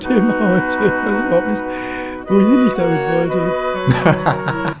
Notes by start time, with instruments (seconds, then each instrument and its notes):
0.00 bassoon B2, clarinet D#4, oboe F#4, flute B4
2.24 bassoon B3, clarinet F#4, oboe B4, flute D#5
2.74 bassoon A#3, oboe C#5, flute F#5
3.27 bassoon B3, oboe B4, flute D#5
3.72 bassoon F#3, flute C#5
4.29 oboe A#4
4.49 clarinet E4